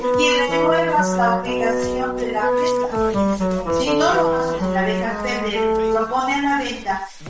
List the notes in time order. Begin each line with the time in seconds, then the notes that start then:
0.00 B3
0.48 E3
0.96 F#3
1.43 B2
2.39 B3
2.91 A3
3.12 G3
3.38 F#3
3.64 E3
3.84 D3
4.10 E3
4.59 F#3
5.07 G#3
5.52 A3